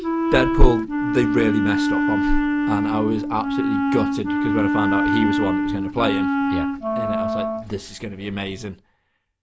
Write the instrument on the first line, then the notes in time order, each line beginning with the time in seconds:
clarinet
0.00 E4
0.87 D4
3.38 C#4
4.22 D4
5.93 C#4
6.79 A3